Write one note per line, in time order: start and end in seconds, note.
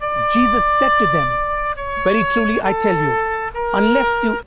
0.00 1.76 D5
1.76 2.62 C#5
2.62 3.51 A4
3.54 4.42 A#4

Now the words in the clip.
Jesus said to them, Very truly I tell you, unless you